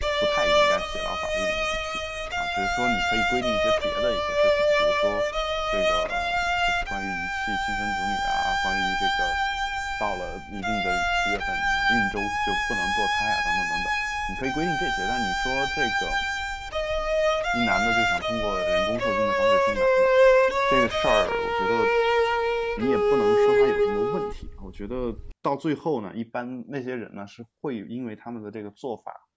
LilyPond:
\new Staff \with { instrumentName = "violin" } { \time 4/4 \tempo 4 = 79 d''4 dis''2 f''4~ | f''8 dis''8 d''2 dis''4 | f''4 g''2.~ | g''2 f''4 g''4 |
gis''2. g''4~ | g''2 dis''4 f''4 | dis''4 cis''4 c''4 cis''8 dis''8 | ais'2 gis'2 | }